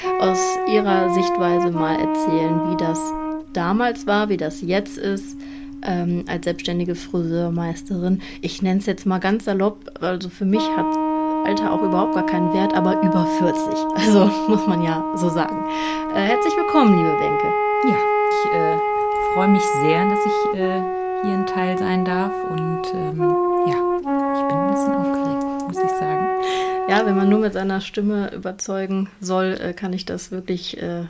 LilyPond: \new Staff \with { instrumentName = "saxophone" } { \time 4/4 \tempo 4 = 70 fis'4 f'4 dis'2 | cis'1~ | cis'1~ | cis'16 dis'2.~ dis'8.~ |
dis'2. gis'4~ | gis'1 | fis'2. f'4 | cis'2 fis'2 | }